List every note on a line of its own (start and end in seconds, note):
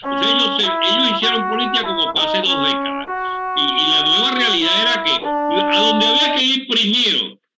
0.03 0.63 C#4
0.63 1.22 E4
1.22 1.83 F#4
1.84 2.14 E4
2.18 2.45 D#4
2.45 3.07 C#4
3.07 4.60 F#4
4.60 5.22 E4
5.23 6.41 D4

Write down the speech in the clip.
O sea, ellos, ellos hicieron política como para hace dos décadas. Y, y la nueva realidad era que a donde había que ir primero,